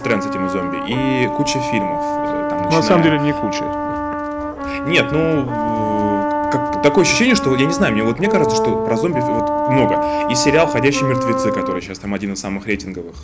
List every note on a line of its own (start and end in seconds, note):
0.00 0.91 C#4
0.93 4.56 D4
4.56 5.47 C#4
5.48 7.25 D4
7.25 8.16 C#4
8.21 9.10 A3
9.10 10.91 D4
10.91 11.82 C4